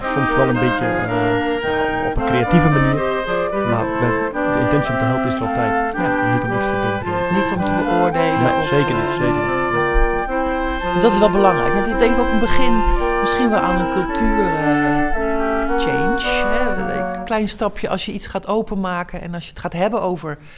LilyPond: <<
  \new Staff \with { instrumentName = "flute" } { \time 4/4 \tempo 4 = 111 dis''4 f''2 g''4 | f''4 dis''4 d''4 c''4 | d''4 e''4 f''4 g''4~ | g''4 a''4 g''8 f''8 g''4 |
a''2 g''2 | a''4 g''2 a''4 | g''2 a''4 fis''4 | e''4 fis''4 d''4 cis''4 | }
  \new Staff \with { instrumentName = "oboe" } { \time 4/4 g'4 c''8 gis'8 ais'2 | c''8 d''4 c''4 b'8 a'4 | g'2 a'4 g'4 | b'4 c''4 b'4 c''4~ |
c''4 d''2 c''4~ | c''4 d''4 c''2 | d''4 c''8 ais'8 a'2~ | a'8 g'8 fis'2. | }
  \new Staff \with { instrumentName = "clarinet" } { \time 4/4 dis'2 d'4 dis'4 | c'8 d'8 dis'8 g'8 gis'8 g'16 f'16 e'4 | d'4 c'2 d'4 | g'4 f'8 e'8 d'4 e'4 |
f'2. e'4 | f'2 e'4 f'4~ | f'4 e'2 d'4 | cis'2 b4 ais4 | }
  \new Staff \with { instrumentName = "bassoon" } { \time 4/4 c'8 ais8 gis8 f8 ais4 dis4 | a8 b8 c'4 f8 g8 a4 | b4 c'4 a4 b4 | g4 f4 g8 a8 c'4 |
f'8 e'8 d'8 c'8 ais4 c'4 | f4 ais4 c'4 f4 | ais4 c'4 cis'4 d'4 | a4 ais4 b4 fis4 | }
>>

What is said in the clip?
is soms wel een beetje eh, ja, op een creatieve manier. Maar we, de intentie om te helpen is er altijd. Ja. En, en niet om iets te doorbreken. Niet om te beoordelen. Nee, of, zeker eh, niet, zeker nee, niet, nee. Nee. Dus dat is wel belangrijk. Want het is denk ik ook een begin misschien wel aan een cultuur eh, change. Hè? Een klein stapje als je iets gaat openmaken en als je het gaat hebben over...